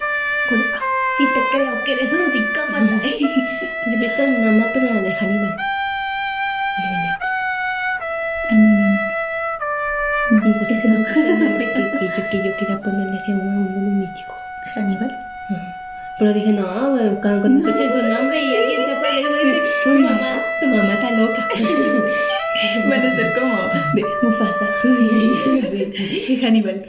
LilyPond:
\new Staff \with { instrumentName = "trumpet" } { \time 4/4 \tempo 4 = 75 d''4 c''4 d''2 | e''2. g''4~ | g''4 fis''4 e''2 | d''4 e''2. |
fis''1~ | fis''2 e''2 | d''4 e''2 d''4 | e''2 d''2 | }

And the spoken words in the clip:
Como de, ah, sí te creo que eres un psicópata. He visto nada más, pero la de Hannibal. Hannibal Lecter. Ah, no, no, no, no. No, Me gusta ese no. el nombre que, que, yo, que yo quería ponerle así a uno, a uno de mis chicos. Hannibal. Ajá. Pero dije, no, cuando, cuando escuchen su nombre y alguien sepa, voy a decir, tu mamá, tu mamá está loca. Van a ser como de Mufasa. Hannibal.